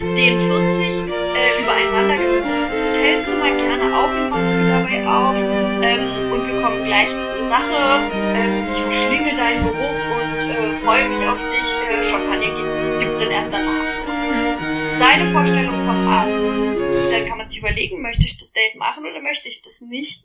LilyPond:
<<
  \new Staff \with { instrumentName = "violin" } { \time 4/4 \tempo 4 = 111 c''2 d''4 e''4 | f''2. e''4 | f''4 d''2 dis''4~ | dis''2 f''4 dis''8 f''8~ |
f''2 g''2 | f''8 fis''16 gis''16 fis''4 f''8 dis''4.~ | dis''4 fis''4 f''4 fis''4 | gis''4 dis''2 cis''4 | }
  \new Staff \with { instrumentName = "violin" } { \time 4/4 a'2 ais'2 | c''8 ais'8 a'4 g'2 | a'4 g'2.~ | g'2 ais'2 |
c''4 ais'2. | b'4 ais'4 gis'8 fis'4.~ | fis'4 ais'2. | gis'4 ais'4 gis'2 | }
  \new Staff \with { instrumentName = "viola" } { \time 4/4 f'2. g'4 | f'8 d'8 dis'4 d'4 c'4~ | c'4 b2 c'4~ | c'2 d'4 dis'4~ |
dis'4 d'4 dis'2~ | dis'2 d'4 ais4~ | ais4 dis'4 d'4 dis'4 | cis'2 c'4 f'4 | }
  \new Staff \with { instrumentName = "cello" } { \time 4/4 f2 ais4 a8 g8 | a8 ais8 c'4 b4 c'4 | f4 g2 c4~ | c4 c'4 ais8 gis8 g4 |
gis4 ais4 dis2 | gis4 ais2 dis4~ | dis4 dis'4 ais4 dis4 | f4 fis4 gis4 cis4 | }
>>